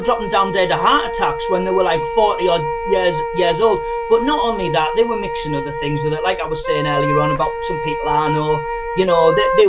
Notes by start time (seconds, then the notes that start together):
0.00 A#4
6.63 C5
7.39 A#4
9.06 C5